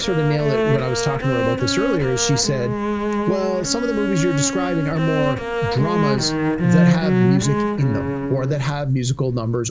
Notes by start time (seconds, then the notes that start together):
0.00 A#3
0.39 A3
0.79 A#3
1.20 C4
1.58 C#4
2.02 A#3
2.43 G#3
3.63 C#4
4.96 C4
5.37 A#3
5.77 G#3
6.18 D#3
6.59 F3
7.00 F#3
7.41 G#3
7.78 C#3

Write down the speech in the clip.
sort of nailed it when I was talking to her about this earlier. Is she said, "Well, some of the movies you're describing are more dramas that have music in them, or that have musical numbers,